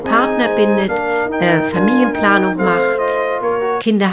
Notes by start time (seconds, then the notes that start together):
0.00 C4 D#4 G#4 G#5
0.41 G#3 C5
0.87 A#3 D4 A#4 F5
1.25 D#4 G5
1.71 D4 F4 G#5
2.12 D#4 G5
2.54 A3 C4 C5 F5
2.97 F4 D#5
3.40 A#3 A#4 C#5
3.60 F#4